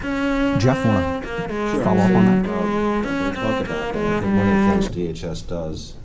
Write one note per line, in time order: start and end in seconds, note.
0.02 0.61 C#4
0.61 1.22 C4
1.23 1.49 A#3
1.49 1.79 G#3
1.83 2.44 F#3
2.45 3.04 G#3
3.04 3.34 C#4
3.34 3.64 C4
3.66 3.93 A#3
3.93 4.22 G#3
4.22 4.82 G3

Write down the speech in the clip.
Jeff, want to sure, follow I'd up on that? Um, uh, when we talk about that, I think one of the things DHS does,